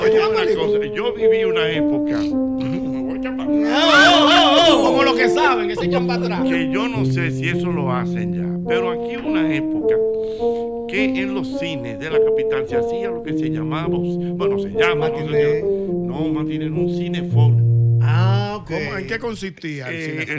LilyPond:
\new Staff \with { instrumentName = "tuba" } { \time 4/4 \tempo 4 = 104 a4 gis4 a4 d'4 | c'2 d'2 | e'4 f'4 f4 c'4 | c4 f2 ais4 |
dis'4 a4 ais4 c'4 | cis'4 a4 ais4 dis4 | f4 g8 a8 ais8 a8 g8 f8 | dis4 f4 ais,2 | }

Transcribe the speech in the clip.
Oye, cosa, yo viví una época, me voy a echar para atrás, Oh, Como los que saben, que se echan para atrás. que yo no sé si eso lo hacen ya, pero aquí hubo una época que en los cines de la capital se hacía lo que se llamaba, bueno, se llama, no sé Matiné. no, matiné, en un cineforum. Ah, ok. ¿Cómo? ¿En qué consistía el Eh, cineforum?